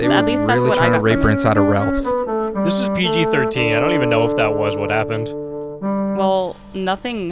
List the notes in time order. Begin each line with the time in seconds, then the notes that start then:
0.00 D4
0.51 B3
1.04 C#4
1.53 D4
1.77 C#4
2.03 B3
2.25 A3
2.54 G3
3.02 A3
3.53 D3
5.80 G3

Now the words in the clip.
They were At least really that's what I trying got to rape from her it. inside of Ralph's. This was PG thirteen. I don't even know if that was what happened. Well, nothing